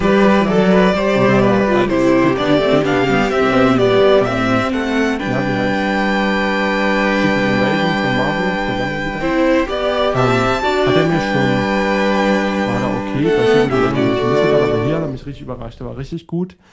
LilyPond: <<
  \new Staff \with { instrumentName = "violin" } { \time 4/4 \tempo 4 = 127 d''1 | c''4 d''4 f''4 e''4 | d''4 e''4 fis''4 g''4~ | g''1~ |
g''1~ | g''4. a''4. g''4~ | g''1 | fis''4 e''8 d''2~ d''8 | }
  \new Staff \with { instrumentName = "violin" } { \time 4/4 b'4 a'8 b'8 c''4 b'4 | g'1~ | g'2 a'4 b'4~ | b'1~ |
b'2.~ b'8 c''8~ | c''8 d''4 e''4 d''4 b'8~ | b'1 | a'4 g'8 fis'2~ fis'8 | }
  \new Staff \with { instrumentName = "viola" } { \time 4/4 g'4 a'4 g'4. f'8 | e'4 d'8 c'8 d'8 b8 c'4 | g4 c'2 d'4~ | d'1~ |
d'2.~ d'8 e'8~ | e'8 g'2 fis'4 d'8~ | d'1~ | d'8 b8 cis'4 a2 | }
  \new Staff \with { instrumentName = "cello" } { \time 4/4 g4 fis4 g2 | c4 b8 a8 b8 g8 c'4 | b4 c'4 a4 g4~ | g1~ |
g2.~ g8 c'8~ | c'8 b4 c'4 d'4 g8~ | g1 | a4 a,4 d2 | }
>>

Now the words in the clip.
letztes Jahr, oder als B B Bösewicht in, ähm, na, wie heißt's? Secret Invasion von Marvel, da wären wir wieder. Ähm, hat er mir schon, war da okay. Bei Secret Invasion fand ich ihn nicht so toll, aber hier hat er mich richtig überrascht. Der war richtig gut.